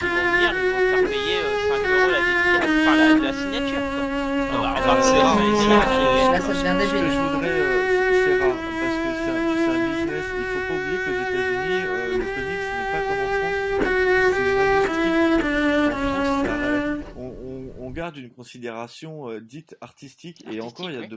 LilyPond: \new Staff \with { instrumentName = "cello" } { \time 4/4 \tempo 4 = 113 f'4 fis'4 gis'4. fis'8 | f'4 dis'4 cis'2~ | cis'4 c'4 gis4 c'4 | cis'2 fis'2 |
e'2. fis'4~ | fis'2. g'4~ | g'2 fis'4 g'4 | e'4 d'4 cis'4 d'4 | }